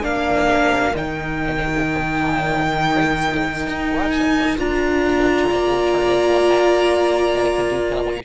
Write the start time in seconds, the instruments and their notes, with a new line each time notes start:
0.00 cello A#3, viola D4, violin A#4 F5
0.94 cello D#3, viola D#4, violin G5
3.66 cello D#4
4.10 violin G#5
4.57 cello D4, viola F4, violin A#5
5.48 cello A#3, violin D5